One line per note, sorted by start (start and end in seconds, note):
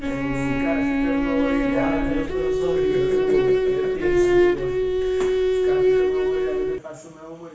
0.00 2.26 C#4
2.29 3.99 F#4
3.99 4.55 F4
4.57 6.78 F#4